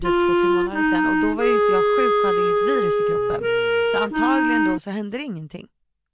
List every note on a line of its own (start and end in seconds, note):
0.02 0.70 F4
0.71 1.36 D#4
1.36 3.40 G#4
3.40 4.08 A#4
4.11 4.78 D#4